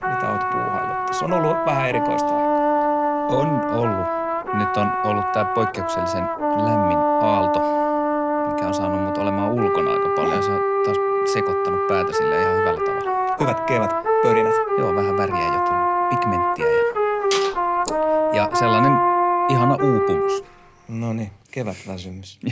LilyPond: \new Staff \with { instrumentName = "trombone" } { \time 4/4 \tempo 4 = 94 fis'2 e'4 d'4~ | d'2 e'4 fis'4~ | fis'4 e'4 d'2~ | d'2. g'4~ |
g'2. a'4 | g'8 fis'8 e'4 a'4 g'4 | f'2 ais'8 gis'8 g'8 f'8 | dis'4 f'2 g'4 | }